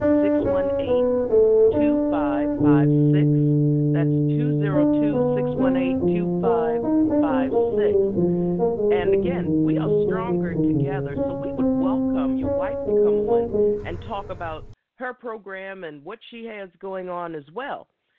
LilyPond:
\new Staff \with { instrumentName = "tuba" } { \time 4/4 \tempo 4 = 140 d'4 cis'4 b4 a4 | d'2 d2~ | d2. d'4 | b4 c'4 f4 ais4 |
dis'8 d'8 c'8 ais8 gis8 g8 f4 | ais8 gis8 g8 f8 dis4 gis8 fis8 | f8 dis8 cis4 cis'4 c'4~ | c'4 cis'4 gis4 ais8 gis8 | }